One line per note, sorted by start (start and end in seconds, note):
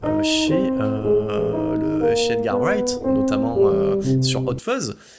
0.03 0.50 D#4
0.50 1.00 C4
1.03 1.52 G#3
1.52 2.00 D#4
2.00 2.50 A#3
2.50 3.00 B3
3.03 3.54 C4
3.54 4.03 G3
4.03 4.54 C3